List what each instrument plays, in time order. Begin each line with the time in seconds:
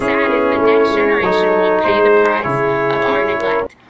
0.00 tuba C#4, trombone C#4, horn E4, trumpet G#4
0.27 tuba B3
0.59 tuba A3, trumpet C#5
0.89 tuba G#3
1.21 tuba F#3, trombone D#4, horn A4
1.83 tuba G#3, horn G#4, trumpet C5
2.42 tuba C#3, trombone E4, trumpet C#5
3.06 tuba C#4
3.39 horn A#4